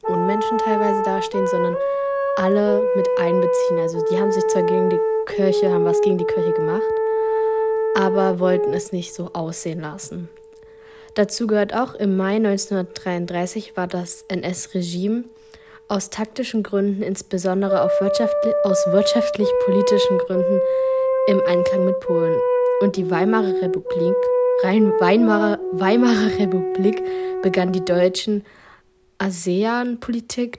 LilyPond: \new Staff \with { instrumentName = "horn" } { \time 4/4 \tempo 4 = 68 a'4. b'8 cis''4 b'4~ | b'8 a'4. gis'4 a'4~ | a'4. gis'8 a'2~ | a'1~ |
a'1 | d''2 b'4 c''4~ | c''4 b'4 fis'4 b'4 | a'8 e'8 fis'2. | }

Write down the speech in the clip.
Unmenschen teilweise dastehen, sondern alle mit einbeziehen. Also die haben sich zwar gegen die Kirche, haben was gegen die Kirche gemacht, aber wollten es nicht so aussehen lassen. Dazu gehört auch, im Mai 1933 war das NS-Regime aus taktischen Gründen, insbesondere wirtschaftlich, aus wirtschaftlich-politischen Gründen, im Einklang mit Polen. Und die Weimarer Republik, rein Weimarer, Weimarer Republik begann die Deutschen ASEAN-Politik,